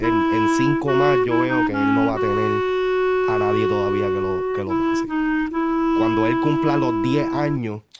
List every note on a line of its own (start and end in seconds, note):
0.01 0.84 E4
0.84 1.27 F#4
1.27 1.47 E4
1.47 1.68 D#4
1.70 2.12 C#4
2.13 4.66 F#4
4.66 5.06 E4
5.06 5.48 D#4
5.50 7.59 E4